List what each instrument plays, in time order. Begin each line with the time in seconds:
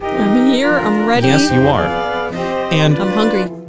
0.00 cello D#4, saxophone G4, violin A#4, clarinet D#5
0.59 cello D4, saxophone F4, clarinet A#5
1.17 cello D#4, saxophone G4, clarinet G5
1.48 violin C5
1.73 cello B3, saxophone G#4, violin D5, clarinet F5
2.31 cello C4, saxophone G4, violin C5, clarinet D#5
2.88 cello D4, saxophone F4, violin B4, clarinet D5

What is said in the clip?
I'm here. I'm ready. Yes, you are. And I'm hungry.